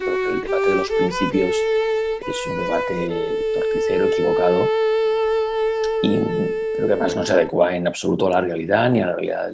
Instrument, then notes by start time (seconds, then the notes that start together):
violin
0.00 F#4
0.46 G4
0.89 A4
1.10 B4
1.32 A4
2.21 B4
3.09 A4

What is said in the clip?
Creo que el debate de los principios es un debate torticero, equivocado, y creo que además no se adecua en absoluto a la realidad, ni a la realidad